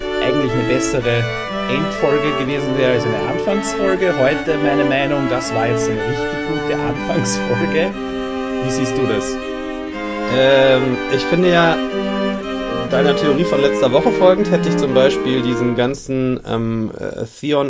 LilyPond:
<<
  \new Staff \with { instrumentName = "violin" } { \time 4/4 \tempo 4 = 121 d''4 e''4 fis''4 e''4~ | e''4 d''2 e''4 | fis''4 d''4 e''2 | fis''2 g''2 |
dis''1 | f''2 g''4 dis''4 | d''4 dis''4 d''4 c''4 | ais'4 gis'4 g'4 f'4 | }
  \new Staff \with { instrumentName = "violin" } { \time 4/4 a'2 d''2 | cis''4 a'2.~ | a'4 g'4 e'4 a'4~ | a'2 b'2 |
g'1 | c''4 ais'8 gis'8 g'2~ | g'2 gis'4 dis'4~ | dis'4. d'8 dis'2 | }
  \new Staff \with { instrumentName = "viola" } { \time 4/4 fis'4 e'4 b'2 | a'8 g'8 fis'2 cis'4 | d'8 cis'8 d'4 cis'2 | d'1 |
c'2. dis'4~ | dis'4 d'2 c'4 | b4 c'8 ais8 gis8 ais8 gis4 | g4 gis4 ais2 | }
  \new Staff \with { instrumentName = "cello" } { \time 4/4 d'4 cis'4 b8 a8 g4 | a4 d2 a4 | d'4 b4 cis'4 a4 | d'4 d4 g2 |
c'1 | gis4 ais4 b4 c'4 | g4 c'4 f8 g8 gis4 | dis4 f4 g8 gis8 ais4 | }
>>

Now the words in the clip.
eigentlich eine bessere Endfolge gewesen wäre als eine Anfangsfolge. Heute meine Meinung, das war jetzt eine richtig gute Anfangsfolge. Wie siehst du das? Ähm, ich finde ja, deiner Theorie von letzter Woche folgend, hätte ich zum Beispiel diesen ganzen ähm, äh, Theon